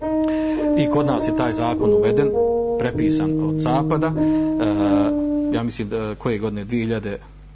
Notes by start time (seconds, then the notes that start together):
0.01 D#4
0.59 D4
1.18 D#4
1.79 G#3
2.33 A#3
2.94 D#3
4.16 D#4
4.84 D4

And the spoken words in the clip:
I kod nas je taj zakon uveden, prepisan od zapada. E, ja mislim da koje godine 2000